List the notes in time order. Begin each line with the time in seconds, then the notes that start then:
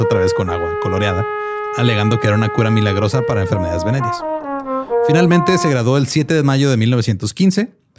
0.00 A#4
0.46 G#4
3.11 A#4
3.52 D#4
3.99 F4
4.20 D#4
4.42 C#4
4.63 C4
4.89 A#3
5.30 F4